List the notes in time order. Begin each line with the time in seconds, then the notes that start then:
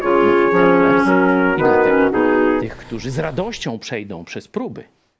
0.00 C#3 F4 G#4 C#5
0.51 F3 C#4
1.04 F#3 F#4 A#4
1.58 D#3 B3 B4
1.85 C#4
2.10 B2 D#4 G#4